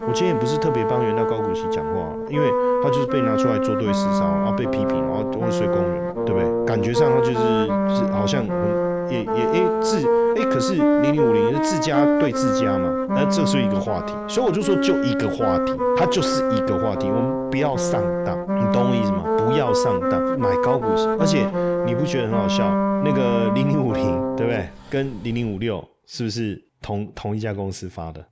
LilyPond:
\new Staff \with { instrumentName = "bassoon" } { \time 4/4 \tempo 4 = 78 a2. b4 | c'4 g4 c4 f4 | ais,4 ais8 a8 g4 f4 | a4 ais8 c'8 d'8 ais8 dis'8 d'8 |
c'4 g4 gis4 cis'4 | c'8 b8 c'4 c4 f4 | g4 a8 b8 c'8 b8 a8 g8 | f4 g2 c4 | }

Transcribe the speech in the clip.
我今天也不是特别帮元大高股息讲话，因为他就是被拿出来做对厮杀，然后被批评，然后就会睡公园嘛，对不对？感觉上他就是是好像很。也也诶自诶，可是零零五零是自家对自家嘛？那这是一个话题，所以我就说就一个话题，它就是一个话题，我们不要上当，你懂我意思吗？不要上当，买高股息，而且你不觉得很好笑？那个零零五零对不对？跟零零五六是不是同同一家公司发的？